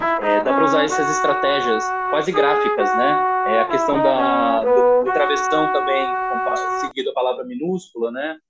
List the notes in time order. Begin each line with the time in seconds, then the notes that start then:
0.00 E4
0.22 D#4
0.45 C#4
0.89 F#4
2.33 G#4
2.78 F#4
3.69 E4
3.93 D#4
4.15 C#4
4.62 B3
5.06 F#4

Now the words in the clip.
é, dá para usar essas estratégias quase gráficas, né? É a questão da, do, do travessão também, seguido a palavra minúscula, né?